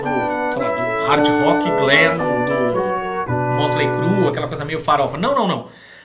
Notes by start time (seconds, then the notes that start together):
0.00 B3 D4 B4 G5
0.29 F#5
0.57 C#4 E4 E5
0.83 A4
1.10 D4 F#5
1.64 G#3 B4 E5
1.89 A#3 C#4 C#5
2.18 B3 D4 F#4 D5
2.45 E4 B4
2.71 F#3 F#4 C#5
3.01 A#4
3.27 B2 D4 F#4 B4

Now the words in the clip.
do, sei lá, do hard rock glam, do Motley Crue, aquela coisa meio farofa. Não, não, não.